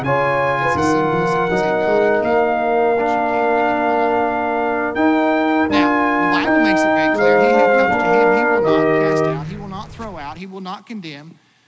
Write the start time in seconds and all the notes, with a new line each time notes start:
0.00 C#3 F4 C#5 G#5
0.61 B4
0.74 D#3 A#4 F#5
1.11 F3
1.49 F#3 D#4
1.86 G#3
2.20 A#3 F5
2.98 D4
4.94 D#4 G5
5.69 D4 F4 G#5
6.42 D#4 G5
7.12 G#3 F5
7.19 C5
7.51 D4
7.71 C4
7.88 A#3 D4 A#4
8.61 D#3 G4 D#5